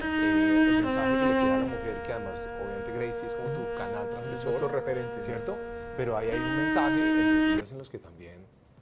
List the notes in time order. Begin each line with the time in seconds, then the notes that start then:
0.00 D#4
0.83 C4
1.67 A#3
6.31 D#4